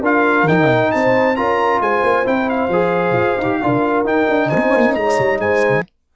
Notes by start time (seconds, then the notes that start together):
0.00 D4 F4 A#4 F5
0.47 D#4 G5
0.91 C4 C5 A5
1.36 C#4 F4 A#4 A#5
1.80 G#3 C5 G#5
2.03 A#3
2.25 C4 E4 G5
2.49 F5
2.68 F3 G#4
3.12 F4
3.38 D#4 G4
3.62 D4 F4 A#4
4.04 D#4 G5
4.29 D4
4.48 C4 C5 G#5
4.74 A#3
4.95 G#3 C#5 A#5
5.18 G3
5.38 G#3 C5 G#5